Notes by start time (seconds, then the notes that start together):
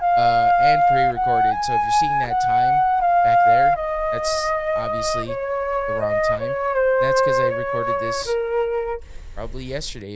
0.00 F5
1.14 F#5
1.51 G#5
2.27 F#5
3.01 F5
3.75 D#5
5.26 C#5
6.00 D#5
6.38 C#5
6.74 C5
7.49 C#5
8.25 A#4